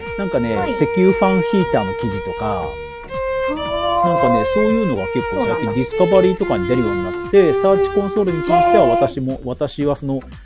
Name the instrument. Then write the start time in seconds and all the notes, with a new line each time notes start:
violin
0.00 A#4
3.08 C5
3.56 D5
4.02 C5
4.95 A#4
5.90 A4
6.41 F4
7.33 G4
8.25 F4